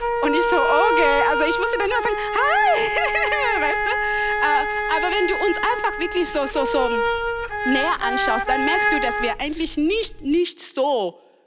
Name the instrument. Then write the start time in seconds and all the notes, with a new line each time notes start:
oboe
0.00 A#4
1.89 G#4
6.54 A#4
7.49 G#4
8.00 G4
8.45 G#4